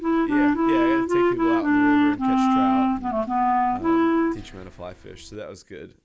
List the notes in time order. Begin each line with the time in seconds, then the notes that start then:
0.00 E4
0.27 D4
0.54 E4
1.07 F4
1.35 E4
1.61 D4
2.17 C4
3.00 B3
3.11 A3
3.26 B3
3.80 E4